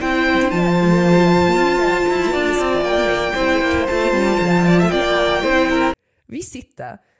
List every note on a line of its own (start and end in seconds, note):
0.00 0.51 C4
0.00 0.51 E4
0.00 2.31 C5
0.00 0.50 G5
0.50 1.54 F3
0.50 3.35 F4
0.50 2.83 A5
1.54 2.06 F4
2.09 2.34 E4
2.31 2.59 D4
2.31 3.34 D5
2.59 2.81 C4
2.81 3.33 A#3
2.81 3.86 G5
3.34 3.61 C4
3.34 3.87 E4
3.34 4.63 C5
3.61 3.87 A#3
3.87 4.13 A3
3.87 5.41 F4
3.87 4.88 A5
4.13 4.38 G3
4.39 4.91 F3
4.66 4.79 D5
4.79 4.91 E5
4.88 5.43 A#3
4.88 5.42 D5
4.88 5.92 G5
5.41 5.94 C4
5.41 5.93 E4
5.41 5.68 C5
5.70 5.94 A#4